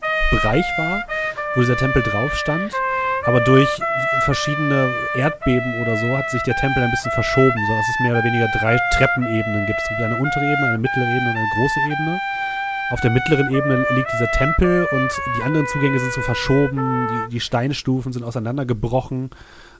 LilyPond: \new Staff \with { instrumentName = "trumpet" } { \time 4/4 \tempo 4 = 111 dis''4 f''4 dis''8 d''4.~ | d''4 c''4 d''4 e''4 | d''2 e''2 | g''4 e''4 a''4 g''4 |
f''4 e''2 f''4 | g''4 a''4 g''2 | fis''4 d''4 e''4 d''4 | cis''8 b'2~ b'8 a'4 | }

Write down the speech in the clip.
Bereich war, wo dieser Tempel drauf stand. Aber durch verschiedene Erdbeben oder so hat sich der Tempel ein bisschen verschoben, sodass es mehr oder weniger drei Treppenebenen gibt. Es gibt eine untere Ebene, eine mittlere Ebene und eine große Ebene. Auf der mittleren Ebene liegt dieser Tempel und die anderen Zugänge sind so verschoben, die, die Steinstufen sind auseinandergebrochen.